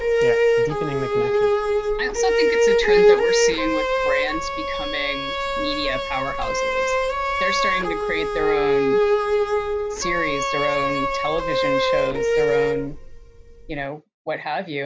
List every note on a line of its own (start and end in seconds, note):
0.00 0.69 A#4
0.69 2.12 G#4
2.14 2.83 A#4
2.83 3.19 G#4
3.19 3.54 A#4
3.56 4.28 C5
4.29 6.43 C#5
6.43 7.10 C5
7.10 7.82 C#5
7.83 9.97 G#4
10.01 11.39 C#5
11.39 12.11 C5
12.14 12.86 A#4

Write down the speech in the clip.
Yeah, deepening the connection. I also think it's a trend that we're seeing with brands becoming media powerhouses. They're starting to create their own series, their own television shows, their own, you know, what have you.